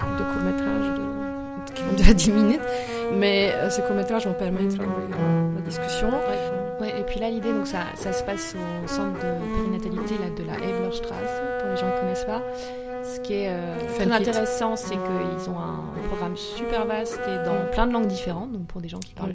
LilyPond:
\new Staff \with { instrumentName = "double bass" } { \time 4/4 \tempo 4 = 105 cis'2. c'4 | cis'8 b8 ais4 b2 | g8 fis8 e4 b2~ | b4 cis'8 dis'8 b8 e'8 dis'8 cis'8 |
b8 a4 gis4 ais4 b8~ | b1 | ais4 b4 fis2 | gis4 ais4 b2 | }